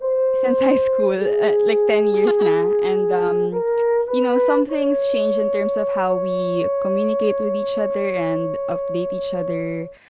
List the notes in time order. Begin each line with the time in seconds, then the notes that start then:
0.00 C5
1.18 G#4
3.52 A#4
4.07 B4
4.68 C#5